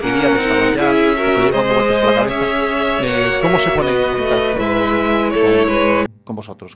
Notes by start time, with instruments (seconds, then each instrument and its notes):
0.00 cello A#3, viola C#4, violin A#4 F#5
0.36 cello C4, viola D#4
0.75 cello C#4, viola E4, violin G#4 E5
1.17 viola F#4, violin A#4
1.51 cello G#3, viola G#4, violin C5 D#5
2.27 cello C#4, violin C#5 E5
3.03 cello A#3, viola F#4, violin F#5
3.42 violin E5
3.79 cello B3, violin B4 D#5
4.18 cello A3
4.56 cello G#3, viola E4, violin E5
5.29 cello A3, violin A4 C#5
5.67 cello G#3, violin B4